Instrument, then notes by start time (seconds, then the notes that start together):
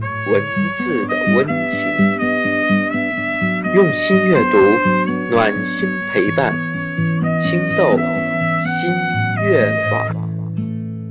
trumpet
0.01 C#5
1.08 D#5
1.47 E5
2.18 D#5
2.90 E5
3.63 D#5
4.34 C5
5.05 C#5
7.23 D#5
7.96 E5
8.65 F#5
9.36 D#5